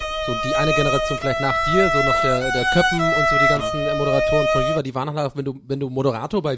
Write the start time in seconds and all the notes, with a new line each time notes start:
0.00 D#5
1.21 E5
2.40 F#5
2.98 E5
3.59 D#5